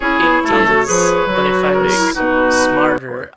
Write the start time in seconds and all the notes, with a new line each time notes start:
0.00 C#4 E4 G#4 C#5
0.19 B3
0.43 A3 A4
0.67 F#4
0.85 F3 G#4 B4
1.26 F#3 F#4
1.73 A#4
1.94 E4
2.14 B2 D#4 F#4 B4